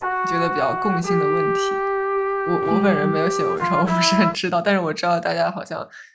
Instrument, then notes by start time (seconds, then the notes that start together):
trombone
0.02 F#4
1.03 G4
3.59 F4
3.86 E4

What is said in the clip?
你觉得比较共性的问题？我我本人没有写文书，我不是很知道，但是我知道大家好像。